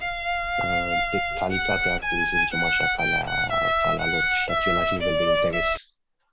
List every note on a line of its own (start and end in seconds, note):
0.00 1.49 F5
1.49 1.99 F#5
2.01 2.50 G#5
2.50 2.97 F#5
2.97 3.22 G5
3.27 3.49 F#5
3.49 3.98 E5
3.98 4.48 F#5
4.48 4.98 E5
5.00 5.50 D5
5.52 5.77 E5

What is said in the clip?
uh, de calitatea actului, să zicem așa, ca la, ca la lot și același nivel de interes.